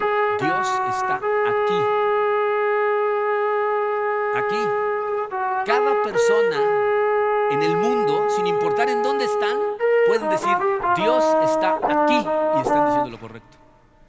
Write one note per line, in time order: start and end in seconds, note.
0.00 0.40 G#4
0.40 1.21 F#4
1.21 5.29 G#4
5.30 5.68 F#4
5.68 6.09 G#4
6.13 6.54 A#4
6.54 9.79 G#4
9.79 10.20 A#4
10.21 10.41 D#4
10.41 10.60 F4
10.60 10.80 G4
10.82 10.99 F4
10.99 11.81 D#4
11.86 12.24 D4
12.24 12.65 D#4
12.67 13.08 D4